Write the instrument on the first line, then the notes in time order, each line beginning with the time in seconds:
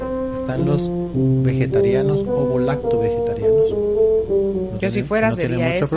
tuba
0.00 C4
0.57 F3
1.13 C3
1.70 G3
2.26 B3
2.83 A#3
3.41 A3
3.70 G#3
3.95 A3
4.28 G3
4.53 F#3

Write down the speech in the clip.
Están los vegetarianos o volacto vegetarianos. Yo si fuera no tiene sería mucho eso.